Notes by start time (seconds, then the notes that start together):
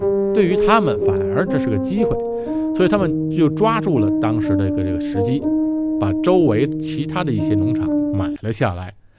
0.00 G3
0.49 G#3
1.00 G3
1.46 C4
1.97 A#3
2.46 D#4
2.97 D#3
3.94 D#4
4.43 D4
5.14 A#3
5.41 D#4
6.39 D#3
7.37 D#4
7.86 D4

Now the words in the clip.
对于他们反而这是个机会，所以他们就抓住了当时的一个这个时机，把周围其他的一些农场买了下来，